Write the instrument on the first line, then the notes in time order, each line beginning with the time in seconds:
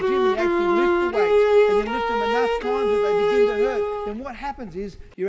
violin
0.00 F#4
0.38 F4
1.12 G#4
1.86 A#4
2.61 G#4